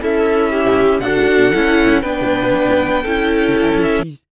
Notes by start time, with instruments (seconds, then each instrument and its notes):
0.00 cello C#4, violin E4 E5, viola A4
0.50 viola G4
1.00 cello D4, viola F#4, violin A4 F#5
1.53 cello C#4, viola E4
2.01 cello B3, viola D4, violin B4 G5
3.02 cello C#4, viola E4, violin A4
3.82 violin E5